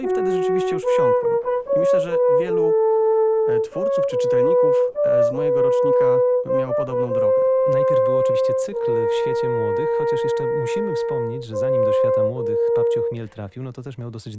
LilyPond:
\new Staff \with { instrumentName = "horn" } { \time 4/4 \tempo 4 = 146 fis'2 b'4 ais'8 b'8 | cis''4 b'4 a'2~ | a'4 cis''4 b'2 | d''4 b'2~ b'8. c''16~ |
c''16 d''8 b'8 c''2~ c''8.~ | c''4~ c''16 ais'2~ ais'8.~ | ais'1 | c''2 ais'2 | }